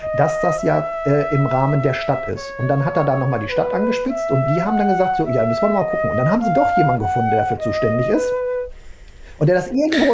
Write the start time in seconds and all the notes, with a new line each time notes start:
0.00 D#5
0.58 E5
2.34 C#5
3.49 B4
4.08 E5
4.65 F#5
5.24 E5
5.79 D#5
6.40 F5
6.98 F#5
7.57 D#5
8.12 B4